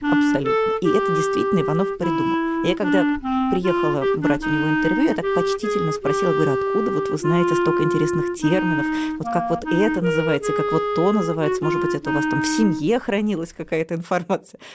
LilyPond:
\new Staff \with { instrumentName = "clarinet" } { \time 4/4 \tempo 4 = 150 d'4 a'4 g'2~ | g'4 e'2 d'4 | c'4 f'4 g'8 d'8 dis'4~ | dis'4 g'4 gis'4 g'4~ |
g'2 f'2~ | f'4 dis'2 ais4 | dis'4 ais'4 gis'2~ | gis'8 fis'8 f'4 dis'2 | }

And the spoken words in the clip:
Абсолютно. И это действительно Иванов придумал. Я когда приехала брать у него интервью, я так почтительно спросила, говорю, откуда вот вы знаете столько интересных терминов, вот как вот это называется, как вот то называется, может быть, это у вас там в семье хранилась какая-то информация.